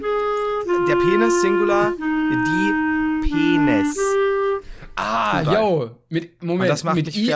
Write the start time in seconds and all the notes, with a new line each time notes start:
0.00 G#4
0.65 F4
1.97 D#4
3.28 D4
3.95 G4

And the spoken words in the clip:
Der Penis, Singular, die Penis. Ah, Plural. yo, mit, Moment, mit I fertig.